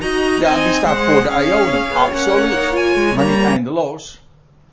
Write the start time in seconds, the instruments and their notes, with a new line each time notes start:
0.00 cello D#4, viola F#4, violin D#5 A#5
0.42 cello C4, viola D#4, violin G#5
0.84 cello G#3, viola G#4, violin C5 F#5
1.26 cello C#4, violin C#5 F5
1.90 cello B3
2.11 cello A#3, viola C#4, violin F#5
2.56 viola D#4
2.71 viola F4, violin G#5
2.95 cello G#3
3.15 cello G3, viola A#3, violin A#5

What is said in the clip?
Ja, die staat voor de Ionen, absoluut. Maar niet eindeloos.